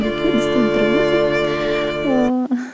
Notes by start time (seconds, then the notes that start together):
0.00 D3 A3 F4 D5